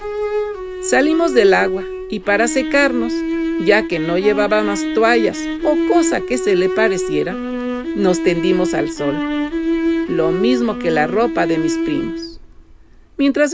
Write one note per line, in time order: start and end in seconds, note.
0.00 0.54 G#4
0.54 2.22 F#4
2.25 2.80 D#4
2.80 3.90 E4
3.90 4.18 D#4
4.20 4.48 C#4
4.48 5.04 D#4
5.04 5.31 E4
5.31 5.59 D#4
5.60 6.15 E4
6.15 7.27 F#4
7.29 7.84 B3
7.84 8.96 E4
8.97 9.51 D4
9.51 10.07 E4
10.07 10.63 F#4
10.66 11.21 B3
11.21 12.34 E4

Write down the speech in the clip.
Salimos del agua y para secarnos, ya que no llevábamos toallas o cosa que se le pareciera, nos tendimos al sol, lo mismo que la ropa de mis primos. Mientras